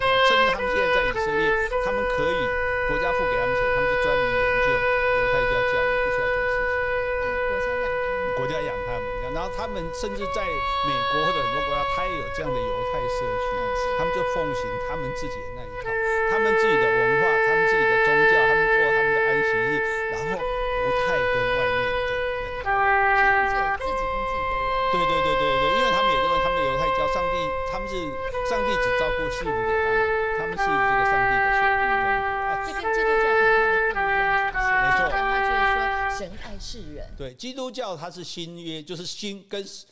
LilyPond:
\new Staff \with { instrumentName = "oboe" } { \time 4/4 \tempo 4 = 53 c''8 b'8 a'8 b'2~ b'8~ | b'1~ | b'4 cis''2 b'4~ | b'2 a'2~ |
a'2 b'2 | g'4 c''2.~ | c''4 b'4 a'4 g'4~ | g'4 a'4 g'8 fis'8 g'4 | }